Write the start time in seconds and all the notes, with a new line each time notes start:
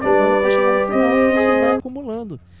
0.00 G3 D4 B4 D5
0.43 G4
0.90 C4 C5 D#5
1.35 G#4